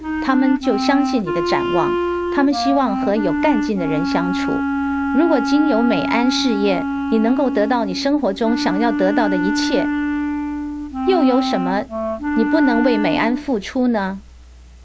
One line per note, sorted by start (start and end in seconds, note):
0.00 0.26 D#4
0.26 0.57 D4
0.59 1.22 C4
1.23 2.48 F4
2.49 2.80 A#3
2.81 3.12 C4
3.12 3.71 D4
3.71 8.40 C#4
8.41 10.90 D4
10.90 11.84 C4
11.87 12.18 A3
12.19 13.44 D4